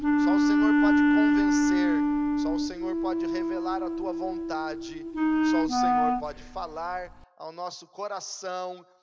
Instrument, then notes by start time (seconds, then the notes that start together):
clarinet
0.00 D4
2.70 E4
5.14 D#4
5.66 B3